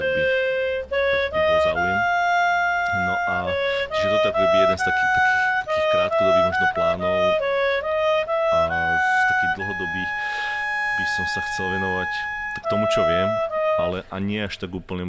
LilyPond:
\new Staff \with { instrumentName = "clarinet" } { \time 4/4 \tempo 4 = 138 c''2 cis''4 dis''4 | f''1 | cis''4 dis''4 e''4 fis''4~ | fis''4 dis''4 e''4 fis''8 e''8 |
dis''4 cis''4 dis''4 e''4 | fis''2 gis''2~ | gis''1~ | gis''4 e''2 dis''4 | }